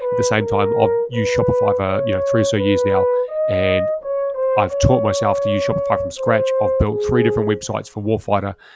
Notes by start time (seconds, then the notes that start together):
0.00 B4
0.37 A#4
1.12 B4
1.85 C#5
2.56 B4
3.28 D#5
4.02 C#5
4.34 C5
4.69 C#5
6.16 C5
6.88 G#4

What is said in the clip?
at the same time, I've used Shopify for you know three or so years now, and I've taught myself to use Shopify from scratch. I've built three different websites for Warfighter.